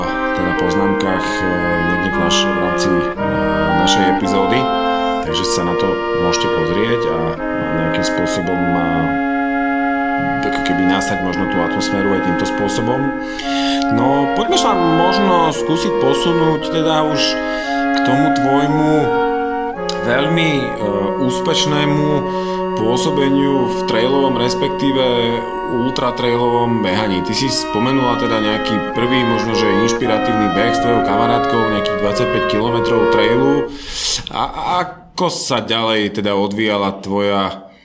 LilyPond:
<<
  \new Staff \with { instrumentName = "flute" } { \time 4/4 \tempo 4 = 57 c''2 d''4 dis''8 g''8 | f''4 d''2 dis''4 | f''2~ f''8. gis''4~ gis''16~ | gis''8. f''2 cis''4 dis''16~ |
dis''8. f''4 fis''4 gis''4 ais''16~ | ais''1~ | ais''2. gis''4~ | gis''8 fis''8 f''4 dis''4 cis''4 | }
  \new Staff \with { instrumentName = "oboe" } { \time 4/4 g'4 gis'2 ais'4 | c''4 ais'2 gis'4~ | gis'1~ | gis'4~ gis'16 ais'8 c''4 ais'4~ ais'16~ |
ais'16 gis'4. ais'4 cis''4~ cis''16~ | cis''1~ | cis''2 dis''4. c''8 | cis''8 dis''4 cis''4 c''8 ais'4 | }
  \new Staff \with { instrumentName = "clarinet" } { \time 4/4 dis'2 f'4 dis'8 d'8 | c'4 f'2 dis'4 | cis'2~ cis'8. dis'4~ dis'16~ | dis'8. cis'4 c'4 f'4 dis'16~ |
dis'8. cis'2 gis'4 fis'16~ | fis'1~ | fis'2. gis'8 fis'8 | f'8 dis'8 f'16 fis'16 gis'4 fis'8 f'4 | }
  \new Staff \with { instrumentName = "bassoon" } { \time 4/4 c'8 ais8 gis4 g8 f8 g4 | a4 ais2 c'4 | cis'2~ cis'8. c'4~ c'16~ | c'8. cis'4 a4 ais4 c'16~ |
c'8. cis'4 ais4 f4 fis16~ | fis1 | fis'4. f'8 dis'8 cis'8 c'8 gis8 | ais8 c'8 cis'4 gis4 ais4 | }
>>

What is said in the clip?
teda poznámkach niekde v, naš, v rámci našej epizódy, takže sa na to môžete pozrieť a, a nejakým spôsobom keby nastať možno tú atmosféru aj týmto spôsobom. No poďme sa možno skúsiť posunúť teda už k tomu tvojmu veľmi e, úspešnému pôsobeniu v trailovom, respektíve ultratrailovom behaní. Ty si spomenula teda nejaký prvý, možno že inšpiratívny beh s tvojou kamarátkou, nejakých 25 km trailu. A ako sa ďalej teda odvíjala tvoja